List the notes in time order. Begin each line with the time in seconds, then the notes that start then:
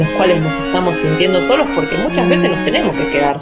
0.00 G#3 D#4 C5 G#5
0.40 A#3 C#4 C#5 F5
0.64 F#5
0.81 C4 D#4 G#4
0.87 G#5
1.06 F#5
1.24 C#4 F5
1.63 A#3 A#4 F#5
1.87 D#4 C5
2.07 F3 F4 C#5 G#5
2.50 F#3 D#4
2.68 G#3 C5
2.90 A#3 C#4 A#4 F#5
3.11 C4 D#4